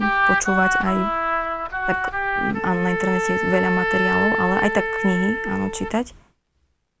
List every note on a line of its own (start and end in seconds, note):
0.00 0.41 G4
0.44 0.85 F#4
0.85 1.69 E4
1.71 2.11 F#4
2.11 2.53 G4
2.53 5.91 A4